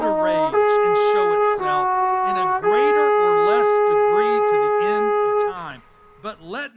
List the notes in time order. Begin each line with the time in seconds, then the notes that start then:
0.00 D#4
0.52 G#4
1.58 F#4
2.62 G#4